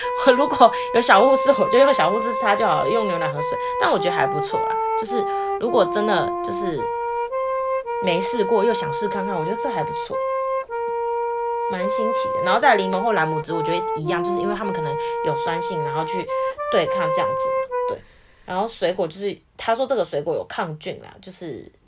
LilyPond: \new Staff \with { instrumentName = "saxophone" } { \time 4/4 \tempo 4 = 107 b'2 c''2~ | c''2 b'4 g'4 | a'4 g'4 f'2 | ais'4 c''4 ais'2~ |
ais'2 c''4 ais'4~ | ais'4 c''4. ais'4. | a'4 f'4 ais'2~ | ais'4 c''8 d''8 c''4. b'8 | }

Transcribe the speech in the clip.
我如果有小护士，我就用小护士擦就好了，用牛奶和水。但我觉得还不错啦，就是如果真的就是。没试过又想试看看，我觉得这还不错。蛮新奇的。然后再柠檬或蓝姆汁，我觉得一样，就是因为他们可能有酸性，然后去对抗这样子嘛。对，然后水果就是他说这个水果有抗菌啦，就是